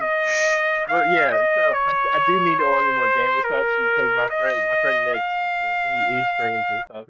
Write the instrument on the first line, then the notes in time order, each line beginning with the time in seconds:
trumpet
0.00 D#5
0.88 F5
1.31 D#5
1.73 C#5
2.58 C5
3.43 A#4
4.29 D#5
5.13 F5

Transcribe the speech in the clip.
but yeah. So I, I do need to order more Gamer Supps because my friend, my friend Nick, he, he streams and stuff.